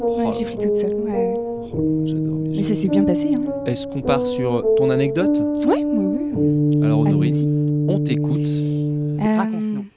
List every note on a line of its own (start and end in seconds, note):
0.00 0.56 A#3
0.56 1.12 G#3
1.12 1.70 A#3
1.73 2.87 D#3
2.87 3.45 D4
3.45 4.02 C#4
4.05 4.61 B3
4.61 5.18 A3
5.18 6.34 D4
6.34 9.23 D3